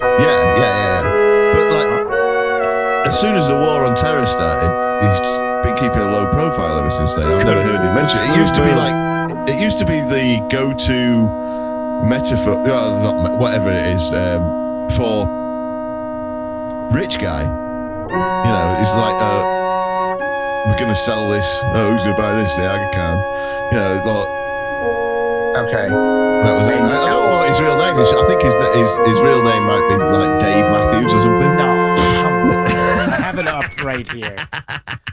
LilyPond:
<<
  \new Staff \with { instrumentName = "trumpet" } { \time 4/4 \tempo 4 = 58 dis''4 e''4 fis''8 e''8 dis''4~ | dis''2. e''8 fis''8 | g''4 fis''2.~ | fis''1~ |
fis''4. ais''2 gis''8~ | gis''1~ | gis''4 fis''4 f''4 dis''4 | cis''4 dis''4 c''2 | }
  \new Staff \with { instrumentName = "horn" } { \time 4/4 b'2 cis''4 b'4~ | b'1~ | b'1~ | b'1~ |
b'4. cis''2~ cis''8~ | cis''1~ | cis''4 gis'4. ais'8 c''4 | ais'4. c''8 a'2 | }
  \new Staff \with { instrumentName = "trombone" } { \time 4/4 fis'4 gis'4 fis'2~ | fis'2. e'4~ | e'4 dis'2.~ | dis'1~ |
dis'4. fis'2 f'8~ | f'1~ | f'4 dis'4 f'2~ | f'4 fis'4 f'2 | }
  \new Staff \with { instrumentName = "tuba" } { \time 4/4 b4 gis4 ais4 b4~ | b2. g8 fis8 | e4 b2.~ | b1~ |
b4. fis2 cis'8~ | cis'1 | ais4 c'4 cis'4 a4 | ais4 dis4 f2 | }
>>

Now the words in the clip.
Yeah, yeah, yeah, yeah. But like, as soon as the war on terror started, he's been keeping a low profile ever since then. I've never heard him mention it. It used to be like, it used to be the go-to metaphor, well, not me- whatever it is, um, for rich guy. You know, it's like, uh, we're going to sell this. Oh, who's going to buy this? The Aga Khan. You know, like, okay. That was it. I, I don't know what his real name is. I think his his his real name might be like Dave Matthews or something. No, come on. I have it up right here.